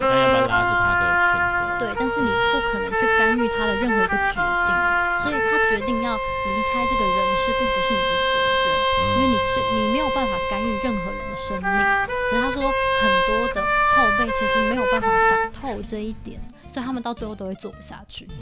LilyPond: \new Staff \with { instrumentName = "oboe" } { \time 4/4 \tempo 4 = 124 c'4 f'2. | ais'2 a'4 ais'4 | a'8 g'8 f'2 a'4 | c''1~ |
c''1~ | c''1 | g'4 b'4 c''2 | d''4. c''4 b'8 a'4 | }